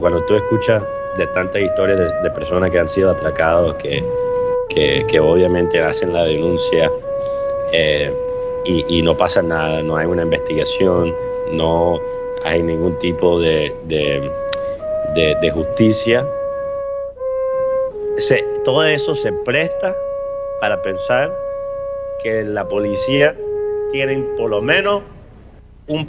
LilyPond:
\new Staff \with { instrumentName = "horn" } { \time 4/4 \tempo 4 = 77 b'4 cis''4 dis''4 cis''4~ | cis''4 b'4 a'2 | b'4 cis''4 b'2~ | b'1~ |
b'2 cis''4 dis''4 | cis''2 c''4 gis'4~ | gis'4 cis''2.~ | cis''4 c''4 gis'2 | }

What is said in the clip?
cuando tú escuchas de tantas historias de, de personas que han sido atracados, que, que, que obviamente hacen la denuncia eh, y, y no pasa nada, no hay una investigación, no hay ningún tipo de, de, justicia, se- todo eso se presta para pensar que la policía tiene por lo menos un